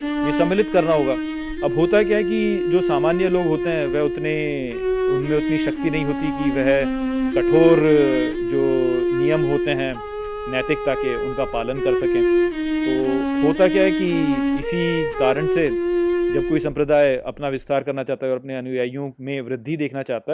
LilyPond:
\new Staff \with { instrumentName = "viola" } { \time 4/4 \tempo 4 = 115 d'4 dis'2 f'4~ | f'1~ | f'4 fis'4 dis'4 cis'4~ | cis'4 c'4 f'4 dis'4 |
f'2. gis'4~ | gis'2~ gis'8 fis'8 f'4 | dis'4 cis'4 dis'4 cis'4 | ais'4 gis'8 fis'8 f'2 | }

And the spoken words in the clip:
में सम्मिलित करना होगा। अब होता क्या है कि जो सामान्य लोग होते हैं, वह उतने, उनमें उतनी शक्ति नहीं होती कि वह कठोर, जो नियम होते हैं, नैतिकता के, उनका पालन कर सकें। तो होता क्या है कि इसी कारण से जब कोई संप्रदाय अपना विस्तार करना चाहता है और अपने अनुयायियों में वृद्धि देखना चाहता